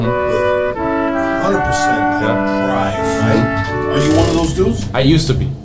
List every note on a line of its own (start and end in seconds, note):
0.00 0.75 B3
0.00 0.73 F#4
0.00 0.74 B4
0.00 0.75 D5
0.74 1.49 C#4
0.74 1.45 E4
0.74 1.11 A4
0.74 1.49 E5
1.13 1.49 G4
1.45 2.91 D4
1.45 2.21 D4
1.45 2.21 F#4
1.45 2.20 F#5
2.20 2.94 G3
2.20 2.92 B4
2.20 3.65 E5
2.92 3.66 A3
2.92 3.66 C#4
2.92 4.38 A4
3.65 4.39 D3
3.65 4.41 F#4
3.65 4.38 D5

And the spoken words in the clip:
with hundred percent like Yeah. pride, right? Are you one of those dudes? I used to be.